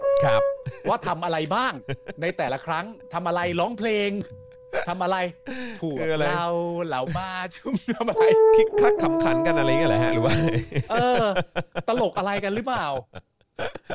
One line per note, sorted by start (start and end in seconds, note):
0.00 0.56 C#5
0.56 8.13 B4
8.15 8.71 A4
8.72 8.97 G#4
8.97 10.65 E4